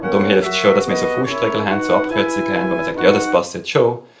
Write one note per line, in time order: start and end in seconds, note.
0.00 0.43 A#3
0.00 0.42 C#4
0.00 0.45 C#5
0.00 0.41 F#5
0.41 0.85 F#3
0.41 1.28 F#4
0.41 0.86 A#4
0.41 0.83 E5
0.85 1.25 B3
0.85 1.28 B4
0.85 1.23 D#5
1.23 1.67 C#4
1.23 1.67 E4
1.23 1.69 A#4
1.23 1.65 C#5
1.67 2.09 D#4
1.67 2.09 F#4
1.67 3.36 B4
1.67 2.10 F#5
2.09 2.93 E4
2.09 2.95 E4
2.09 2.94 G#5
2.94 3.36 D#4
2.94 3.36 F#4
2.94 3.36 F#5